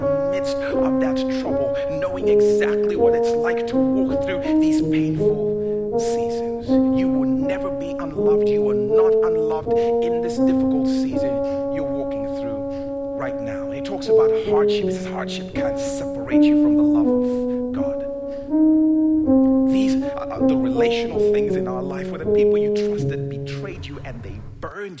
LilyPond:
\new Staff \with { instrumentName = "tuba" } { \time 4/4 \tempo 4 = 81 cis'4 c'4 cis'4 gis4 | ais4 c'8 cis'8 dis'8 dis8 gis4 | ais4 c'4 cis'4 gis4 | a4 ais4 c'4 cis'4~ |
cis'2. a8 gis8 | fis4 cis'4 d'4 b4 | cis'4 dis'4 c'4 cis'8 c'8 | ais8 gis8 fis4 gis4 cis4 | }